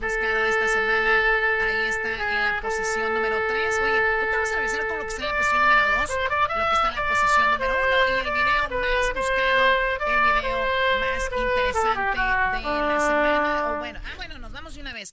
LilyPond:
\new Staff \with { instrumentName = "oboe" } { \time 4/4 \tempo 4 = 138 a'1~ | a'4 gis'4 a'2~ | a'1 | d''2 c''8 d''8 e''4 |
d''4. c''4. d''4 | b'4 c''2 d''4 | c''2 b'4 a'8 g'8 | fis'4 d'2. | }